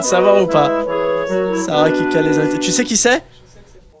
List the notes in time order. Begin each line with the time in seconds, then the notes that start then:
0.00 B3 F#4 B4 D#5
0.44 G#3 E4 E5
0.84 E3 G#4 C#5
1.26 F#3 F#4 A#4
1.48 E4
1.69 B2 D4 F#4 B4